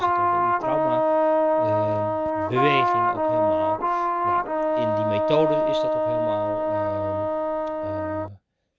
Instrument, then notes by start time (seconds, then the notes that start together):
trombone
0.00 F4
0.61 D#4
2.55 F4
3.15 D#4
3.81 F4
4.45 D#4